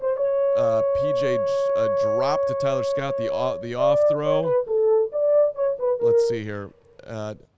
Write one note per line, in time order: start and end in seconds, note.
0.00 0.16 C5
0.16 3.72 C#5
3.77 4.21 D5
4.23 4.43 C#5
4.43 4.65 B4
4.66 5.11 A4
5.12 5.54 D5
5.54 5.77 C#5
5.79 5.99 B4
5.99 6.43 A#4